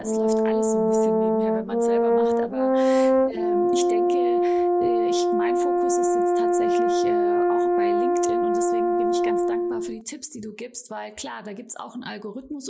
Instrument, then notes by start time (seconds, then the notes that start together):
horn
0.00 A3
1.66 A#3
2.48 C4
3.33 F4